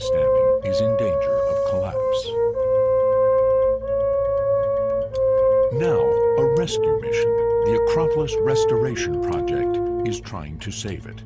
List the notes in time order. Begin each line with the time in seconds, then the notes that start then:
0.00 C5
0.61 C#5
1.91 C5
2.24 A#4
2.53 C5
3.81 C#5
5.11 C5
5.72 A#4
6.69 A4
7.01 A#4
8.28 A4
8.94 F4